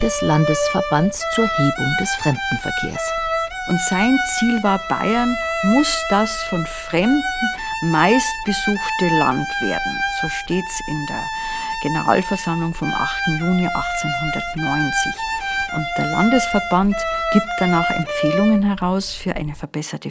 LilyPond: \new Staff \with { instrumentName = "violin" } { \time 4/4 \tempo 4 = 103 d''2 e''4 fis''8 g''16 a''16 | g''8 fis''8 e''4 fis''2 | e''1 | fis''4 a''4. g''8 a''4 |
g''2 a''2~ | a''2 g''4 f''4~ | f''4 g''4 a''8 g''8 f''4~ | f''4 e''4 f''4 d''4 | }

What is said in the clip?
des Landesverbands zur Hebung des Fremdenverkehrs. Und sein Ziel war, Bayern muss das von Fremden meistbesuchte Land werden. So steht es in der Generalversammlung vom 8. Juni 1890. Und der Landesverband gibt danach Empfehlungen heraus für eine verbesserte